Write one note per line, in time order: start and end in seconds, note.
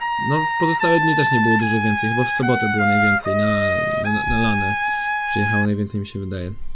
0.00 0.80 A#5
0.80 1.60 A5
1.60 2.41 G#5
2.42 2.79 F#5
2.79 3.20 F5
3.24 4.04 D#5
4.04 5.65 G#5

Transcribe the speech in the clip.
No, w pozostałe dni też nie było dużo więcej. Chyba w sobotę było najwięcej, na, na, na lanę przyjechało najwięcej, mi się wydaje.